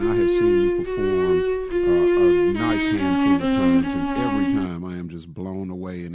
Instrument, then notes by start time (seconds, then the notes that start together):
viola
0.00 F4
0.85 F#4
1.71 F4
2.55 D#4
2.98 C#4
3.39 C4
3.83 C#4